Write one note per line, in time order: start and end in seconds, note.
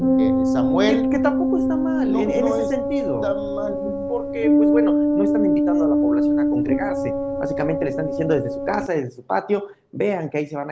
0.00 2.22 C4
2.24 4.42 C#4
4.42 6.64 D4
6.68 8.86 C#4